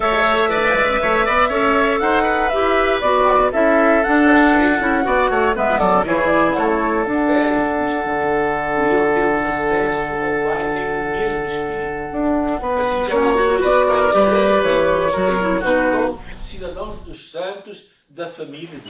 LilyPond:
<<
  \new Staff \with { instrumentName = "flute" } { \time 4/4 \tempo 4 = 119 e''1 | fis''4 e''4 d''4 e''4 | fis''2. e''8 d''8 | cis''8 d''8 cis''4 fis''2~ |
fis''1~ | fis''1~ | fis''2. d''4~ | d''4 cis''2 b'4 | }
  \new Staff \with { instrumentName = "oboe" } { \time 4/4 cis''4 d''4 cis''8 d''8 cis''4 | c''8 b'2~ b'8 a'4~ | a'2 d''8 cis''8 b'8 a'8 | gis'4 a'2.~ |
a'1~ | a'1~ | a'4 b'4 cis''4 b'8 ais'8 | b'2 ais'4 fis'4 | }
  \new Staff \with { instrumentName = "clarinet" } { \time 4/4 a'4 b'2 a'4~ | a'4 g'4 fis'4 e'4 | d'4. e'8 fis'4 b4 | e'2 d'2~ |
d'1~ | d'1~ | d'2 cis'8 fis'4. | g'2 fis'8 e'8 dis'4 | }
  \new Staff \with { instrumentName = "bassoon" } { \time 4/4 a4. gis8 a8 b8 cis'4 | dis'4 e'4 b4 cis'4 | d'4. cis'8 b8 a8 gis8 fis8 | e4 a4 d'2 |
d1~ | d1 | d'4 b4 ais4 b4 | g4 e4 fis4 b,4 | }
>>